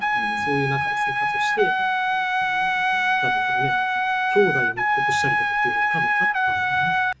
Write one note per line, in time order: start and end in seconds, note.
0.00 1.58 G#5
1.58 4.73 F#5
4.76 6.34 G#5
6.34 7.13 F#5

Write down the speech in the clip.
うん。そういう中で生活をして、多分このね、兄弟を密告したりとかっていうのが多分あったんだろうね。